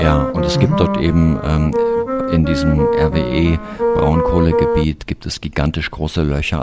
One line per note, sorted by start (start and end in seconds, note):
0.00 0.33 C4
0.33 0.68 F3
0.69 1.02 G3
1.02 1.71 G#3
1.71 2.04 A#3
2.04 2.39 C4
2.43 2.76 C#4
2.76 3.10 A#3
3.10 3.42 F#3
3.42 3.77 G#3
3.77 4.11 A#3
4.11 4.45 B3
4.50 4.84 A#3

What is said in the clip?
ja. Und es mhm. gibt dort eben ähm, in diesem RWE Braunkohlegebiet gibt es gigantisch große Löcher.